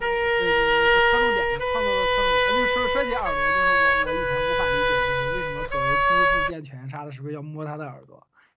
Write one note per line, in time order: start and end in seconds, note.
0.00 1.59 A#4
1.59 3.21 B4
3.24 4.05 C#5
4.05 5.68 B4
5.70 6.50 C#5